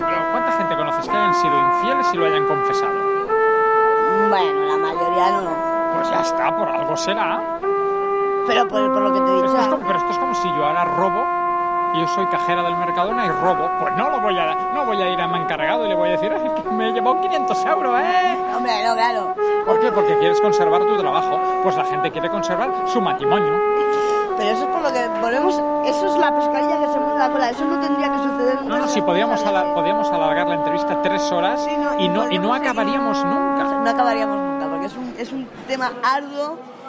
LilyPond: \new Staff \with { instrumentName = "trombone" } { \time 4/4 \tempo 4 = 55 e'4 f'4 g'4 a'4 | g'8 f'8 e'2 g'4 | c'4 f'2. | fis'2~ fis'16 dis'4 fis'8.~ |
fis'4.~ fis'16 gis'16 a'16 gis'4 fis'8.~ | fis'16 e'8 fis'8 gis'4 fis'8 e'8 d'8.~ | d'4~ d'16 cis'4 d'4.~ d'16~ | d'2 cis'2 | }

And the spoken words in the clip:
Pero. ¿cuánta gente conoces que hayan sido infieles y lo hayan confesado? Bueno, la mayoría no. Pues ya está, por algo será. Pero por, por lo que te he dicho. Esto es como, pero esto es como si yo ahora robo yo soy cajera del Mercadona y robo. Pues no lo voy a no voy a ir a mi encargado y le voy a decir "Ay, que me llevó 500 euros, ¿eh? Hombre, no, claro. ¿Por qué? Porque quieres conservar tu trabajo. Pues la gente quiere conservar su matrimonio. Pero eso es por lo que volvemos. Eso es la pescadilla que se mueve la cola. Eso no tendría que suceder nunca. No, no, si podíamos, ala- podíamos alargar la entrevista tres horas Sí, no, y, y no, y no seguir. acabaríamos nunca. No acabaríamos nunca, porque es un, es un tema arduo